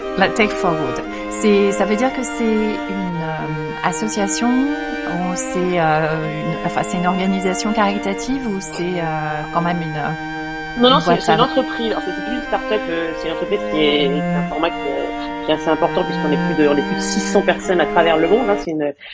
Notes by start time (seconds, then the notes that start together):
0.00 C4 D#4 G4 D#5
0.55 A#3
1.03 G#3 F5
1.10 C5
2.07 A#3 D4 A#4
3.12 D#3 D#4 G5
4.16 D#4
4.67 D4
5.17 C4 C5
5.70 A#3
6.21 G#3 F5
7.24 A#3 D4 A#4
8.27 D#3 G5
8.33 D#4
11.41 D#4
11.93 D4
12.44 C4 C5
12.95 A#3
13.47 G#3 F5
13.98 F3
14.48 A#3 D4 A#4
15.50 D#3 D#4 G5
16.05 F3
16.57 G3
17.61 G#3 G#4 F5
18.14 A#3 D4